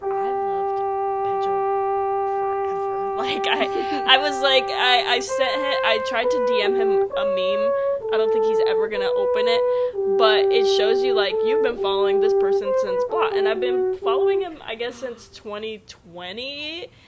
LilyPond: \new Staff \with { instrumentName = "horn" } { \time 4/4 \tempo 4 = 133 g'1~ | g'1~ | g'2.~ g'8. c''16~ | c''4.~ c''16 b'4 g'4 cis''16~ |
cis''4.~ cis''16 a'2 b'16~ | b'2 g'2~ | g'4 a'4 g'2 | c''8 b'8 a'8 g'8 fis'4 g'4 | }